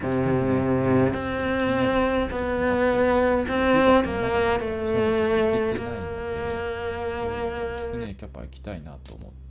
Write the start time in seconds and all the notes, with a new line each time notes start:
0.02 C3
1.13 C4
2.31 B3
3.48 C4
4.04 A#3
4.59 A3
5.76 A#3